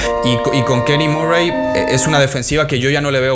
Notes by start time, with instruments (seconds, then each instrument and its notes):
0.00 tuba A#3, trombone F4, horn D5, trumpet A#5
1.46 tuba C4, trombone D#4, horn D#5, trumpet A5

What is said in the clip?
y, y, con Kenny Murray eh, es una defensiva que yo ya no le veo